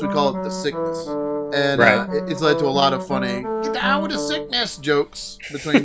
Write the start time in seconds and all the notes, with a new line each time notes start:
0.00 G3
0.32 F#3
0.71 E3
1.04 D3
1.76 G3
2.06 F#3
2.41 E3
2.72 F#3
3.09 G3
3.41 A3
3.81 G3
4.11 D3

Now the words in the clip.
We call it the sickness, and uh, Right. it- it's led to a lot of funny "get down with the sickness" jokes between